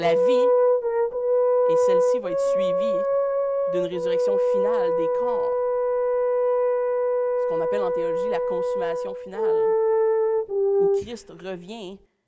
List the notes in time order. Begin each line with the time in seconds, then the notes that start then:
0.00 B4
0.82 A#4
1.12 B4
2.23 C#5
3.92 B4
9.34 A4
10.48 G4